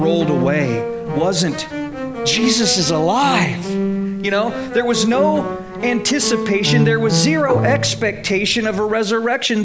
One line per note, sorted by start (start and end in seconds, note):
0.00 0.21 G3
0.23 0.64 F3
0.64 1.07 A#3
1.07 1.50 D#3
1.52 1.70 D#4
1.70 1.92 D4
1.92 2.14 C4
2.14 2.35 A#3
2.37 2.58 A3
2.58 2.79 B3
2.79 3.22 C4
3.22 3.62 F3
3.62 4.47 G3
4.48 4.69 C4
4.69 4.91 B3
4.91 5.12 A3
5.14 5.36 G3
5.37 5.78 F#3
5.78 6.21 G#3
6.22 6.64 A3
6.64 7.06 D3
7.06 7.49 E3
7.51 7.94 A2